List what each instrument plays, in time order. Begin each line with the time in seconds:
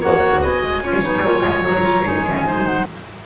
0.00 bassoon A#3, clarinet F#4, oboe C#5, flute F#5
0.41 bassoon B3, oboe D#5, flute G#5
0.62 bassoon G#3
0.82 bassoon C#4, clarinet F4, oboe C#5
1.02 bassoon B3, clarinet D#4
1.24 bassoon A#3, clarinet F4
1.42 bassoon G#3
1.66 bassoon F#3, clarinet F#4, flute A#5
1.81 clarinet F4
2.04 bassoon G#3, clarinet D#4, flute G#5
2.28 clarinet C#4
2.45 clarinet D#4, oboe C5
2.66 flute F#5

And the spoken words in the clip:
about Prabhupada. és Prabhupádról is prédikáltunk.